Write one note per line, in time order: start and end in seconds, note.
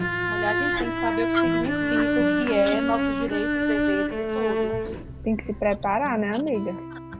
0.00 0.82 F4
0.83 1.65 E4
1.67 2.46 D4
2.46 3.28 C#4
3.30 4.09 D4
4.09 4.92 A3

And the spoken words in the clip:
Mulher, a gente tem que saber o que significa, o que é, nossos direitos, deveres e tudo. Tem que se preparar, né, amiga?